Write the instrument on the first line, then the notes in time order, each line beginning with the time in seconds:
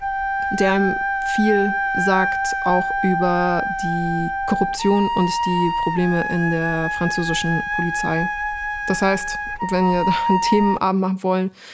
flute
0.00 G5
4.78 A#5
5.97 G#5
9.58 A#5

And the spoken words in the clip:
der einem viel sagt, auch über die Korruption und die Probleme in der französischen Polizei. Das heißt, wenn ihr einen Themenabend machen wollen,